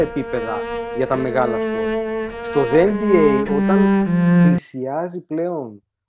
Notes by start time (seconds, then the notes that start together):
0.00 A#3
1.15 A3
2.30 A#3
2.88 G#3
3.48 G3
4.05 F3